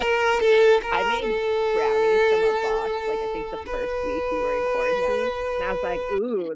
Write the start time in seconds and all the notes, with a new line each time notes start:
0.00 A#4
0.40 A4
0.82 A#4
1.22 A4
3.66 B4